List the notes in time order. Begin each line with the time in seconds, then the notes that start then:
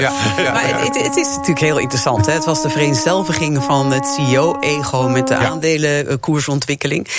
0.00 C#4
2.09 D#4
3.51 C#4
4.93 C4